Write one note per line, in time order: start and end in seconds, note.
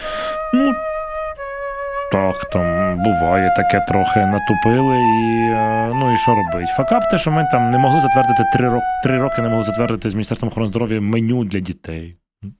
0.00 1.35 D#5
1.36 2.49 C#5
2.49 2.94 D#5
2.96 3.86 F5
3.86 4.30 F#5
4.30 4.75 G#5
4.76 5.19 A5
5.19 5.87 G#5
5.91 6.47 A5
6.47 6.58 E5
6.59 6.78 F#5
6.78 7.23 E5
7.28 7.70 F#5
7.70 8.59 G5
8.59 9.04 F#5
9.04 9.95 E5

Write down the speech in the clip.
ну, так, там буває таке трохи натупили, і е, ну і що робить? Факап, те, що ми там не могли затвердити три роки, три роки не могли затвердити з Міністерством охорони здоров'я меню для дітей.